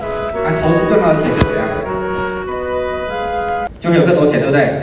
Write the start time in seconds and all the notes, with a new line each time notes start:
0.00 G#3 G#4 B4 E5
0.32 A#3 F#4 C#5
0.61 B3 D#5
0.93 B4
1.22 E3 G#4 C#5
1.84 F#3 F#4 A#4
2.45 B3 B4 D#5
3.06 G#3 G#4 F5